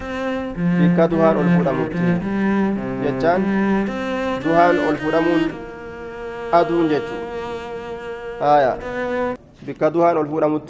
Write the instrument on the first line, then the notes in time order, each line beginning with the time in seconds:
cello
0.00 C4
0.56 F3
1.11 G3
1.37 F3
1.63 D#3
1.93 F3
2.21 G3
2.75 C3
3.33 G3
3.87 C4
4.41 D4
4.98 D#4
5.50 A#3
8.80 B3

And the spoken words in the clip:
بك دهان ألفرم جتان دهان ألفرم أدون جتشو آية بك دهان ألفرم